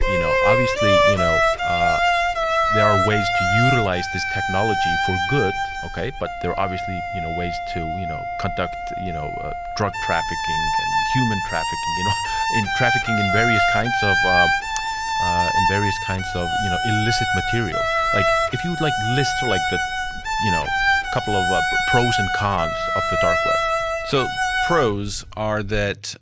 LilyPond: \new Staff \with { instrumentName = "violin" } { \time 4/4 \tempo 4 = 77 c''4 d''8 e''8 f''4 e''4 | f''4 g''2. | f''1~ | f''8. a''2 ais''4 a''16~ |
a''16 g''8 f''4 g''4 a''4~ a''16~ | a''8. fis''2 e''4 fis''16~ | fis''2 a''8 g''8 fis''4~ | fis''4 e''2 fis''4 | }